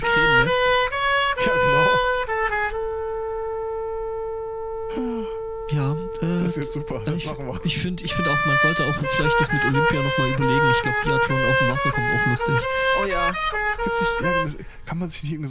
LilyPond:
\new Staff \with { instrumentName = "oboe" } { \time 4/4 \tempo 4 = 133 ais'4 b'4 cis''4 b'4~ | b'4 a'8 gis'8 a'2~ | a'1~ | a'1~ |
a'2 d''2 | c''8 ais'8 gis'8 ais'8 c''4 ais'4 | gis'8 ais'8 c''4 cis''8 gis'4 ais'8 | c''4 cis''8 dis''8 gis'8 ais'4 c''8 | }